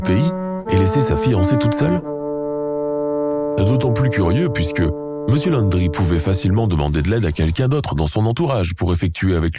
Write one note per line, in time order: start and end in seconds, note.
0.00 0.64 F#3
0.64 1.31 A3
1.34 2.01 D4
2.01 6.73 D3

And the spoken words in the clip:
pays et laisser sa fiancée toute seule? D'autant plus curieux puisque M. Landry pouvait facilement demander de l'aide à quelqu'un d'autre dans son entourage pour effectuer avec